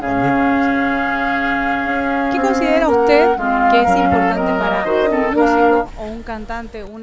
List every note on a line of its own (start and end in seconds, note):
0.00 1.85 C#3
0.00 3.37 C#4
0.00 2.86 G#4
0.00 2.86 F5
1.85 2.35 C#4
2.35 2.85 C4
2.86 3.36 A#3
2.86 3.37 A#4
2.86 3.37 F#5
3.36 3.86 G#3
3.36 3.85 C4
3.36 3.83 F4
3.36 4.32 F5
3.83 4.83 F#3
3.83 4.34 C#4
3.83 4.07 A#4
4.10 4.35 A4
4.32 4.59 C4
4.32 4.84 A#4
4.32 5.31 D#5
4.59 4.84 A#3
4.83 5.33 D#3
4.83 5.07 F#4
4.83 5.09 C5
5.07 5.32 C4
5.07 5.35 A4
5.33 5.83 A#3
5.33 5.85 D4
5.33 5.85 A#4
5.33 5.87 F5